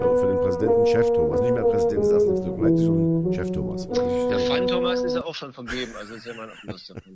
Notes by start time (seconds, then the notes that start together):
0.00 B3
0.66 A#3
1.32 B3
1.61 A#3
1.95 G#3
2.26 F#3
2.60 E3
3.23 F#3
3.90 B3